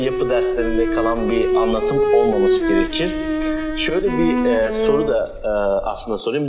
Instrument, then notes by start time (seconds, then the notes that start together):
viola
0.00 F#4
0.58 E4
1.17 F#4
1.76 G#4
2.32 F#4
2.60 E4
2.89 D#4
4.05 B3
4.61 A3